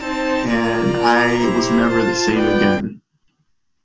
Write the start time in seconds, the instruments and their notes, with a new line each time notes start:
0.00 cello C4, viola D#4, violin C5 A5
0.47 cello A#3, viola F4, violin D5 A#5
1.39 cello E4, viola G4, violin C5
1.87 cello F4, viola F4, violin A5
2.31 cello B3, violin D5 G5